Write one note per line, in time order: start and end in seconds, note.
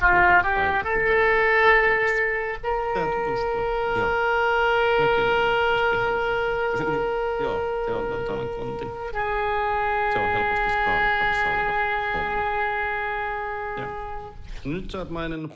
0.00 0.43 F4
0.43 0.83 G4
0.83 2.57 A4
2.63 9.13 A#4
9.13 14.34 G#4